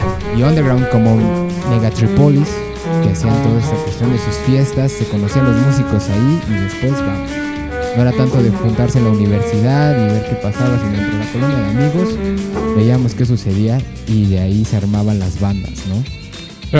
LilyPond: \new Staff \with { instrumentName = "double bass" } { \time 4/4 \tempo 4 = 148 fis8 gis8 ais8 fis8 b4 f4 | fis4 g4 gis4 e4 | cis4 dis4 gis2~ | gis4 cis'2 dis'4 |
e'4 cis'4 d'4 b4 | a8 g8 fis8 gis8 a4 ais4 | b2 cis'4 d'4 | cis'4 b8 a8 g4 a4 | }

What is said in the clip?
y Underground como Megatripolis que hacían toda esta cuestión de sus fiestas, se conocían los músicos ahí y después vamos. No era tanto de juntarse en la universidad y ver qué pasaba, sino entre la colonia de amigos veíamos qué sucedía y de ahí se armaban las bandas, ¿no?